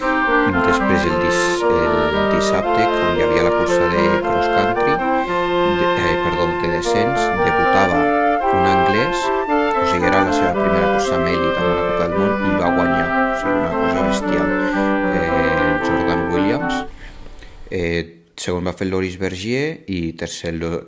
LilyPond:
<<
  \new Staff \with { instrumentName = "flute" } { \time 4/4 \tempo 4 = 114 c''2. d''4 | dis''4 f''8 dis''8 d''4 c''4 | f''4 g''4 a''2~ | a''4 f''4 g''4 f''4 |
g''4 a''2 g''8 f''8 | e''8 f''8 e''8 d''2~ d''8 | e''2. d''8 c''8 | b'4 c''4 a'2 | }
  \new Staff \with { instrumentName = "oboe" } { \time 4/4 g'4 f'8 g'8 a'4 ais'4~ | ais'4 c''4. ais'8 a'8 ais'8 | c''4 d''8 c''2~ c''8~ | c''4 d''2. |
c''2 f''8 e''8 d''8 c''8 | b'4 c''2 b'4 | g'2 c''8 b'8 a'4 | g'2.~ g'8 fis'8 | }
  \new Staff \with { instrumentName = "clarinet" } { \time 4/4 dis'8 d'8 c'4 f'2 | g'4 f'2.~ | f'4. e'8 f'2~ | f'2 ais'4 a'4 |
g'4 f'8 g'8 a'4 d'4 | g'2 a'4 g'8 d'8 | c'4. d'8 c'4 d'4~ | d'4 c'8 d'8 e'4 d'8 c'8 | }
  \new Staff \with { instrumentName = "bassoon" } { \time 4/4 c'8 ais8 a8 g8 f4 ais8 a8 | g4 a4 ais4 f8 g8 | a4 ais8 c'8 f2~ | f4 ais8 a8 ais8 c'8 d'4 |
e'4 f'8 e'8 d'8 c'8 b8 a8 | g4 c'4 f4 g4 | c4 c'8 b8 a8 g8 fis4 | g8 fis8 e4 c4 d4 | }
>>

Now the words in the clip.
després, el, dis, el dissabte, com hi havia la cursa de cross country, de, eh, perdó, de descens, debutava un anglès, o sigui, era la seva primera cursa amb èlit amb una Copa del Món i va guanyar, o sigui, una cosa bestial, eh, el Jordan Williams. Eh, segon va fer Loris Bergier i tercer el,